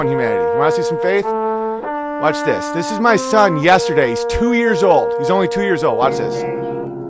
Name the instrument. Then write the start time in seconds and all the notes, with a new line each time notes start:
trombone
0.00 A#3
1.21 A3
1.84 D4
3.04 C4
3.68 A#3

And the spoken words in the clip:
in humanity. You want to see some faith? Watch this. This is my son yesterday. He's two years old. He's only two years old. Watch this.